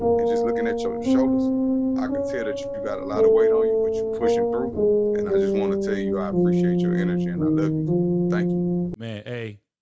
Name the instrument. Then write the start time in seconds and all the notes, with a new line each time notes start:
tuba
0.00 A#3
1.05 C4
2.08 C#4
3.14 A3
4.20 A#3
4.75 G#3
5.28 G3
6.32 F3
7.37 D#3
7.87 F3